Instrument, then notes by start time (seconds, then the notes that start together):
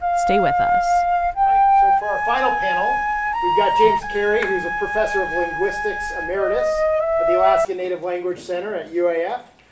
flute
0.00 F5
1.34 G5
1.99 G#5
3.32 A#5
4.00 G#5
6.34 D#5
7.00 E5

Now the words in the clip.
Stay with us. All right, so for our final panel, we've got James Kari, who's a professor of linguistics emeritus at the Alaska Native Language Center at UAF.